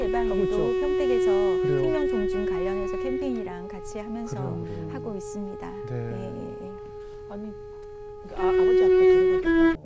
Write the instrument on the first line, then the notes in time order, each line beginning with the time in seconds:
viola
0.00 F#4
3.47 G#4
8.38 F#4
9.44 E4